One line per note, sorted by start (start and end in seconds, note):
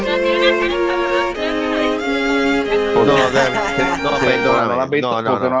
0.00 0.68 A3
0.00 1.36 F4
0.00 0.65 C5
0.00 0.68 C5
0.68 1.35 A#3
0.68 1.35 A#4
0.68 1.34 C#5
1.35 2.00 C4
1.35 2.02 D#4
1.35 3.95 G#4
1.35 1.98 D#5
1.98 2.65 C#4
1.98 2.63 F5
2.64 3.31 G#3
2.64 3.30 C4
2.64 3.30 D#5
3.30 3.95 C#4
3.30 4.60 C#4
3.30 3.96 F5
3.96 4.60 A#3
3.96 4.60 A#4
3.96 4.60 G5